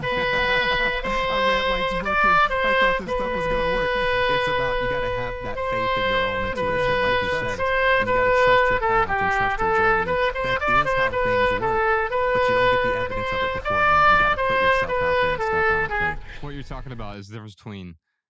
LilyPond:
\new Staff \with { instrumentName = "oboe" } { \time 4/4 \tempo 4 = 119 b'2 c''2 | d''4 c''4 b'2~ | b'2. c''4~ | c''4 b'2 c''4 |
b'4. a'8 g'4 a'4 | b'8 c''8 d''8 c''8 b'4 a'4 | b'2 c''4 d''4~ | d''8 c''4 b'4 a'4 gis'8 | }